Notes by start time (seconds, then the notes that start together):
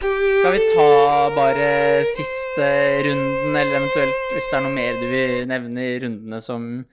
0.01 G4
0.54 A4
1.10 A#4
2.14 C5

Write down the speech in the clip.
Skal vi ta bare siste runden, eller eventuelt hvis det er noe mer du vil nevne i rundene som